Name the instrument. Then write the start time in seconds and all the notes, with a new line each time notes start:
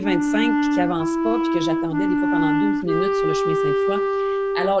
clarinet
0.00 D4
0.94 E4
1.88 D4
2.84 G4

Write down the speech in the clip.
25 puis qui avance pas, puis que j'attendais des fois pendant 12 minutes sur le chemin Sainte-Foy. Alors,